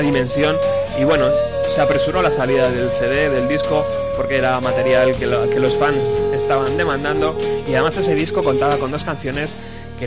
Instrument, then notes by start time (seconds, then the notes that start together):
horn
0.00 B4
0.27 C#5
0.91 D5
1.50 C#5
2.12 A4
2.44 B4
2.75 C#5
4.59 C5
5.18 G#4
7.04 G4
7.32 G#4
7.64 A#4
7.93 G4
8.27 G#4